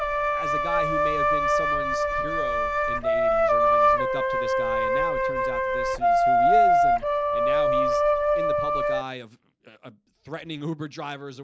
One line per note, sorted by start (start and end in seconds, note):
0.00 3.00 D5
3.03 3.48 E5
3.48 3.97 D5
3.97 5.97 C5
6.00 7.00 F5
7.01 9.01 D5